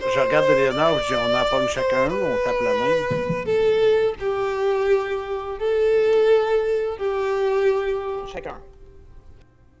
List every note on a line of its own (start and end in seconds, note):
0.00 0.70 C5
0.70 1.75 D5
1.76 2.09 C5
2.09 3.45 B4
3.45 4.14 A4
4.19 5.58 G4
5.58 6.97 A4
6.97 8.37 G4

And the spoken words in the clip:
Je regarde Léonard, je dis on en pogne chacun un, on tape la même. Chacun.